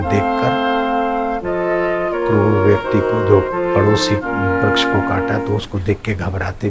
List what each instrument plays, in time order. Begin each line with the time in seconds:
0.00 bassoon A3, clarinet C4, oboe C5, flute F5
1.40 bassoon F3, clarinet F4, oboe A4, flute D#5
2.11 bassoon A#3, oboe A#4, flute C#5
2.82 bassoon D#3, clarinet F#4, flute C5
3.51 bassoon F3, clarinet F4, oboe A4
3.87 clarinet D#4
4.19 bassoon A#2, clarinet C#4, oboe F4, flute A#4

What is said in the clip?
देखकर क्रूर व्यक्ति को जो पड़ोसी वृक्ष को काटा तो उसको देख के घबराते